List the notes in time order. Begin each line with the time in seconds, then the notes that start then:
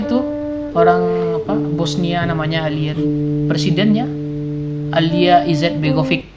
0.00 D4
0.74 A3
1.46 D3
2.21 C#3
2.93 D3
5.09 D4
5.84 C4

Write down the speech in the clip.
itu orang apa? Bosnia namanya alien. Presidennya Alia Izet Begovic.